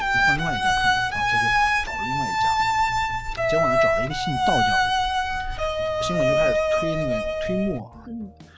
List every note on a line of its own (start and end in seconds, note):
0.00 0.37 G5
0.38 1.11 F#5
1.11 1.85 G#5
1.86 3.34 A5
3.37 4.09 E5
4.09 5.58 F#5
5.58 7.80 D#5